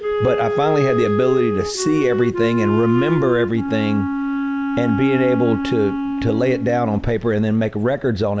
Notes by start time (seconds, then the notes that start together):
0.00 G#4
1.73 F#4
2.32 F4
3.52 C#4